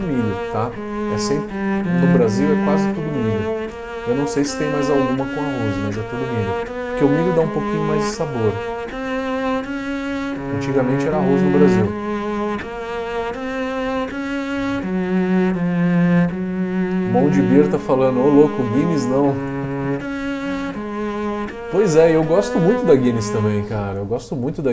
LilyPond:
\new Staff \with { instrumentName = "cello" } { \time 4/4 \tempo 4 = 81 ais4 gis4 g8 f8 g4 | a4 ais4 c'4 cis'4 | ais4 b4 gis4 ais4 | c'4 cis'4 cis4 fis4 |
gis4 ais4 c'4 cis'4 | fis4 f4 fis2 | gis2 cis4 cis'4 | gis4 ais4 b4 gis4 | }